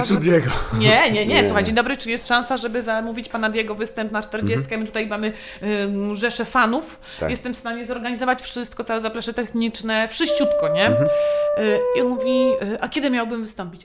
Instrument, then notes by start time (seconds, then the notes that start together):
horn
0.00 C5
10.26 D5
11.65 B4
12.15 C5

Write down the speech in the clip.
Czy tu że... Diego? Nie, nie, nie, słuchaj, dzień dobry, czy jest szansa, żeby zamówić pana Diego występ na 40? My tutaj mamy y, rzeszę fanów, Mhm. Tak. jestem w stanie zorganizować wszystko, całe zaplecze techniczne, wszyściutko, nie? Mhm. Y, I on mówi, y, a kiedy miałbym wystąpić?